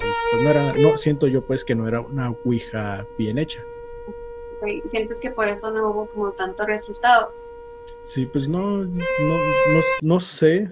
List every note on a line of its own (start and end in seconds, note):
0.00 0.74 A#4
0.76 1.00 A4
1.00 9.00 A#4
9.00 10.00 C5